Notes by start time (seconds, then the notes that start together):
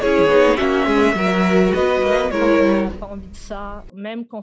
0.00 C#4 E4 G#4 C#5
0.26 B3 D#4
0.56 A#3 C#4 F#4 E5
0.86 G#3 G#4
1.14 F#3 F#4 A#4
1.73 B3 B4 D#5
2.01 A#3
2.30 G#3 E4 A#4 C#5
2.60 G3